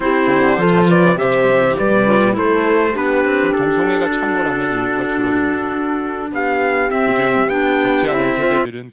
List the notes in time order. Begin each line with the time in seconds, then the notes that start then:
0.00 C4 E4 G4 C5
0.57 F3 F4 A4
0.88 B4 D5
1.15 C3 G4 C5 E5
1.77 G3 B4 D5
2.05 F4
2.31 A3 E4 A4
2.37 C5
2.92 B3 D4 G4 B4
3.24 C4
3.52 D4 A4
4.08 F#4
6.31 B3 G4 F5
6.89 C4 E5
7.48 B3 D4 G5
8.07 C4 E4 E5
8.38 F4 C5